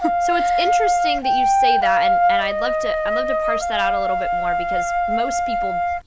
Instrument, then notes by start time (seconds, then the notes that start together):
flute
0.00 F5
1.22 G5
1.81 F5
2.41 D#5
3.59 F5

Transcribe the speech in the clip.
So it's interesting that you say that, and, and I'd love to I'd love to parse that out a little bit more because most people